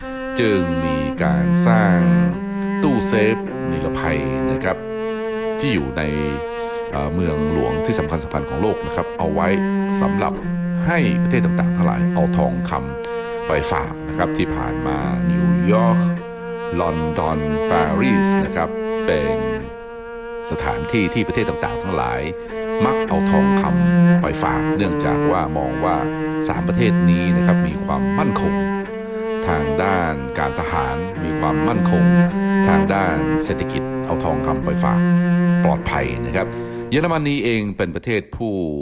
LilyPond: \new Staff \with { instrumentName = "cello" } { \time 4/4 \tempo 4 = 52 c'4 f4 g4 c4 | a4 ais4 a4 ais4 | g4 f2 ais4 | dis4 f4 ais4 a8 g8 |
a4 ais2~ ais8 a8 | g8 f8 dis8 d8 dis4 f4 | g4 a4 ais4 dis8 f8 | g8 dis8 c4 f4 ais,4 | }